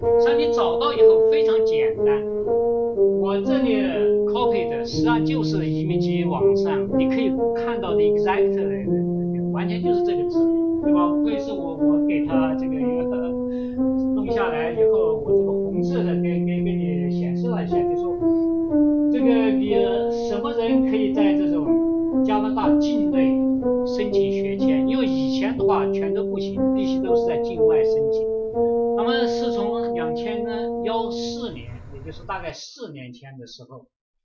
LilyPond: \new Staff \with { instrumentName = "tuba" } { \time 4/4 \tempo 4 = 61 ais4 a4 gis8 ais8 g8 c'8 | gis8 ais8 dis4 f8 g8 c'8 ais8 | gis8 g8 f4 f'8 e'8 d'8 cis'8 | d'8 c'8 b4 c'8 ais8 a8 g8 |
f2 f'8 e'8 d'8 c'8 | ais4 c'8 d'8 e'8 c'8 d'8 c'8 | b8 g8 c'4 g4 c'8 ais8 | a4 ais2. | }